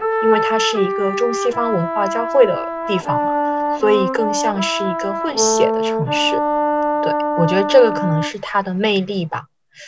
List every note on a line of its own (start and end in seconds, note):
0.00 0.75 A4
0.75 1.51 G4
1.51 3.03 E4
3.04 3.79 D4
3.79 4.16 C4
4.16 4.54 D4
4.55 5.31 E4
5.32 6.06 A3
6.06 8.34 D4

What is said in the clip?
因为它是一个中西方文化交汇的地方嘛，所以更像是一个混血的城市。对我觉得这个可能是它的魅力吧。